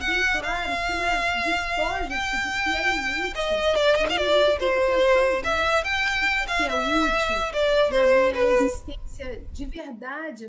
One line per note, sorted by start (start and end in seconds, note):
0.00 0.42 F#5
0.43 2.09 F5
2.09 3.34 G5
3.35 3.75 D#5
3.75 3.95 D5
3.95 4.06 D#5
4.09 4.17 F5
4.17 4.58 D5
4.59 5.42 C5
5.44 5.84 E5
5.84 6.46 G5
6.47 6.68 F5
6.69 7.52 E5
7.53 7.91 D5
7.91 8.32 C5
8.34 8.75 B4